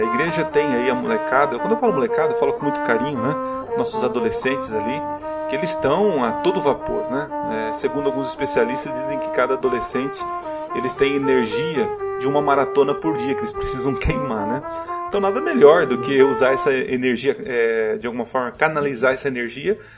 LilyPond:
\new Staff \with { instrumentName = "trombone" } { \time 4/4 \tempo 4 = 115 f'8 dis'8 d'4 dis'4 d'8 c'8 | ais4 d'4 c'4 ais8 a8 | ais8 c'8 d'4 dis'2 | d'4 dis'4 d'4 dis'4 |
d'4 dis'4. f'8 g'8 f'8 | dis'8 f'8 g'8 a'8 ais'8 gis'8 g'4~ | g'4 gis'4 g'4 c'8 d'8 | e'8 f'8 g'2 a'8 f'8 | }